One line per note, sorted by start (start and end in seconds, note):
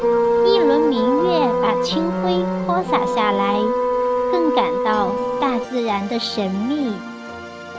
0.00 0.93 A#3
0.93 1.87 B3
1.90 2.83 F#3
2.85 5.65 B3